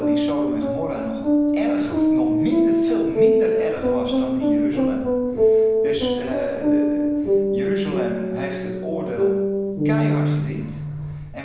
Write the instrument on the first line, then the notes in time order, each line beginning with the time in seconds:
tuba
0.00 D4
0.61 C#4
1.23 D4
1.92 D#4
2.50 E4
3.13 A3
3.82 B3
4.10 C4
4.41 D4
4.75 C4
5.03 B3
5.36 A3
6.00 B3
6.30 C#4
6.61 D4
7.26 G3
7.90 F#3
9.16 G3
9.77 D3